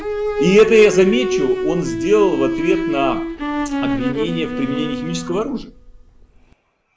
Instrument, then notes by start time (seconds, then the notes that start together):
viola
0.00 G#4
0.61 F#4
1.84 E4
3.39 D4
3.69 C#4
3.99 B3
4.14 A3
4.26 B3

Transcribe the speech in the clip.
И это я замечу, он сделал в ответ на обвинение в применении химического оружия.